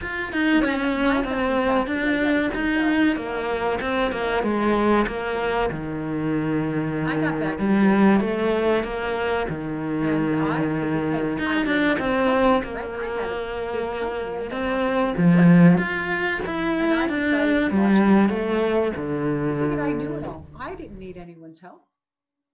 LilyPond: \new Staff \with { instrumentName = "cello" } { \time 4/4 \tempo 4 = 95 f'8 dis'8 cis'4 c'4 d'4 | dis'4 ais4 c'8 ais8 gis4 | ais4 dis2. | g4 a4 ais4 dis4~ |
dis2 dis'8 d'8 c'4 | ais2. c'4 | f4 f'4 e'4 d'4 | g4 a4 d2 | }